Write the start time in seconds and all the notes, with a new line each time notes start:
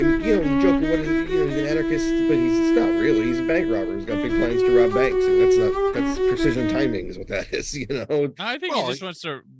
0.00 E4
0.20 D#4
0.42 C#4
0.82 D#4
1.05 E4
1.27 F#4
1.48 D#4
1.67 E4
4.09 D4
4.29 E4
4.50 F#4
4.90 G4
5.10 F#4
5.72 G4
5.95 C#4
6.15 F#4
6.36 E4
6.56 D#4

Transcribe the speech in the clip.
I mean, you know, the Joker. What is it? You know, he's an anarchist, but he's it's not really. He's a bank robber. He's got big plans to rob banks, and that's not that's precision timing, is what that is. You know, I think Well, he just wants to